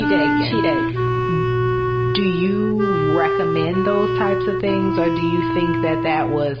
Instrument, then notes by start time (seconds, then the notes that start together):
clarinet
0.00 D4
0.48 E4
0.92 F#4
2.76 G4
3.69 F#4
4.63 E4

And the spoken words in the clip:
mistaken. did. She did do you recommend those types of things or do you think that that was